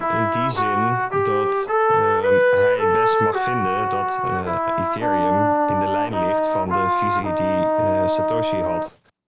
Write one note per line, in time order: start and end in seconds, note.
0.00 0.55 E4
0.56 1.11 F#4
1.11 1.66 G4
1.68 2.22 A4
2.22 2.78 B4
2.78 3.33 A4
3.33 4.44 F#4
4.45 5.00 E4
5.00 6.11 D4
6.12 6.67 D#4
6.69 7.24 F4
7.24 8.89 D#4